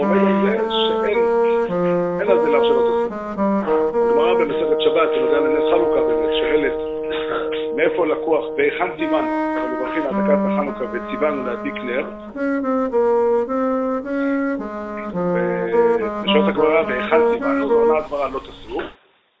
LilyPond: \new Staff \with { instrumentName = "bassoon" } { \time 4/4 \tempo 4 = 107 g4 a4 ais4 f4 | ais4. gis8 g8 dis8 ais4 | dis1~ | dis1 |
dis'2 g4 gis4~ | gis2 cis'8 c'8 ais4 | c'4 cis'4 gis4 f4 | ais8 gis8 g8 dis8 gis8 ais8 cis'8 ais8 | }